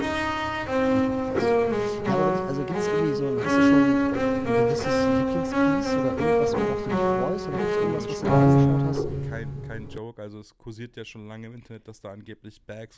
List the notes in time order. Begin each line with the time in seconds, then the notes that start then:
0.00 D#4
0.67 C4
1.38 A#3
1.71 G#3
2.06 F#3
2.74 G#3
3.45 C#4
4.15 C4
4.45 A#3
4.83 C4
5.51 C#4
5.83 C4
6.19 A#3
6.57 G#3
6.91 F#3
7.58 G#3
8.28 C#3